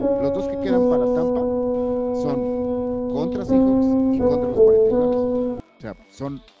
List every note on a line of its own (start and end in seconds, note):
0.00 0.68 C#4
0.68 3.47 B3
3.48 4.18 C4
4.19 4.54 B3
4.55 4.90 A3
4.90 5.60 B3